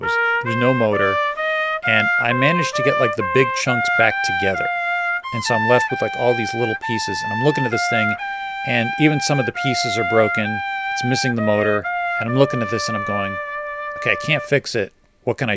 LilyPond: \new Staff \with { instrumentName = "trumpet" } { \time 4/4 \tempo 4 = 132 ais'4 c''4 d''4 dis''4 | f''4 c''4 d''4 c''4 | f''4 g''4 f''4. c'''8 | a''4 g''2 a''4~ |
a''4 f''4 g''2~ | g''4 f''2 g''4~ | g''4 dis''4 f''4 d''4~ | d''1 | }